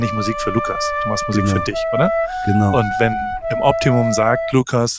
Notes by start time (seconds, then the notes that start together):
0.00 D5
1.71 E5
2.26 F#5
3.40 E5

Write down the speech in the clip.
nicht Musik für Lukas, du machst Musik genau. für dich, oder? Genau. Und wenn im Optimum sagt Lukas,